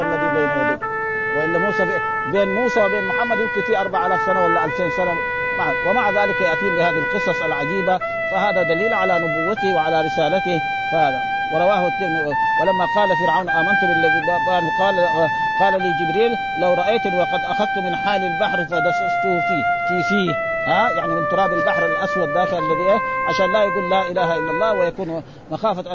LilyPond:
\new Staff \with { instrumentName = "trumpet" } { \time 4/4 \tempo 4 = 77 d'4 a'2 b'4~ | b'4 a'4 b'2~ | b'2~ b'16 e''4.~ e''16~ | e''16 g''2.~ g''8 a''16~ |
a''16 ais''4 g''4 a''4.~ a''16~ | a''16 g''2.~ g''8. | f''2 e''4 d''4~ | d''4 c''2 b'4 | }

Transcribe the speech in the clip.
الذي بين يديه. وإلا موسى بين موسى وبين محمد يمكن في أربع آلاف سنة ولا ألفين سنة. مع ومع ذلك يأتيهم بهذه القصص العجيبة فهذا دليل على نبوته وعلى رسالته. فهذا ورواه الترمذي. ولما قال فرعون آمنت بالذي قال قال لي جبريل لو رأيتني وقد أخذت من حال البحر فدسسته فيه في فيه. ها يعني من تراب البحر الأسود ذاك الذي إيه عشان لا يقول لا إله إلا الله ويكون مخافة